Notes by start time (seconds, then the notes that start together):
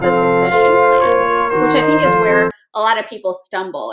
0.00 F3 C4 A4 F5
0.50 A3 F4 C5
0.99 A#3 C#5
1.26 A#4
1.49 D#3 F#4 C5
1.77 D#4
2.03 F3 F4 A4
2.26 C4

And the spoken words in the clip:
the succession plan, which I think is where a lot of people stumble.